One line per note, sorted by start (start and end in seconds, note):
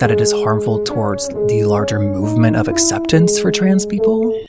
0.01 0.89 G#3
0.89 1.33 C#4
1.34 1.78 G#3
1.78 2.22 C#4
2.22 2.66 D#4
2.69 3.12 E4
3.12 3.97 G#3
3.97 4.42 A3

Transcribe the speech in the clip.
that it is harmful towards the larger movement of acceptance for trans people?